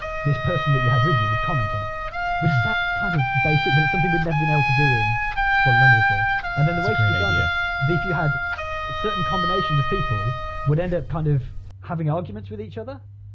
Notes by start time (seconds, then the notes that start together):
0.00 D#5
2.11 F5
3.17 G5
4.30 G#5
5.36 G5
6.43 F5
8.57 D#5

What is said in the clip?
this person that you had with you would comment on it, which sounds kind of basic, but it's something we'd never been able to do in Fallen London before. And then That's the way she great designed idea. it, if you had certain combinations of people, would end up kind of having arguments with each other